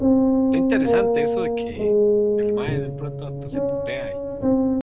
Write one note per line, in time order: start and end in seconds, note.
0.00 0.85 C4
0.85 1.73 A#3
1.78 2.66 G#3
2.67 3.53 C#3
3.53 4.41 C#4
4.41 4.81 C4